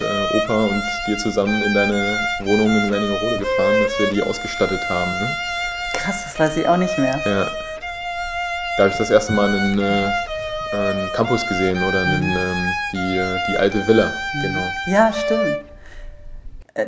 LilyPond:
\new Staff \with { instrumentName = "violin" } { \time 4/4 \tempo 4 = 123 dis''4 f''2 g''4 | f''4 g''8 f''8 dis''4 c''4 | cis''8 f''2.~ f''8~ | f''4 dis''2. |
f''2. fis''4 | f''4 dis''2 f''4 | g''4 gis''4. f''4. | g''2. d''4 | }